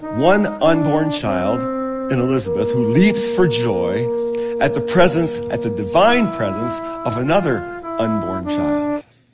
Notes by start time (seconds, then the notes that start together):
0.00 D#4
0.60 D4
1.23 C4
2.43 A#3
6.02 E4
7.24 F4
7.82 E4
8.44 D4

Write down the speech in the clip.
one unborn child in Elizabeth who leaps for joy at the presence, at the divine presence of another unborn child.